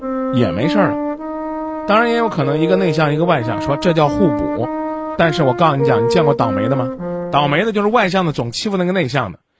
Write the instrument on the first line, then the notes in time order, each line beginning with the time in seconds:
bassoon
0.00 C4
0.60 D4
1.17 D#4
2.36 D#3
3.38 D#4
4.04 D4
4.60 D#4
5.19 F4
5.77 A#3
6.37 C4
6.97 F3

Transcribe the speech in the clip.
也没事儿了。当然也有可能一个内向一个外向，说这叫互补。但是我告诉你讲，你见过倒霉的吗？倒霉的就是外向的总欺负那个内向的。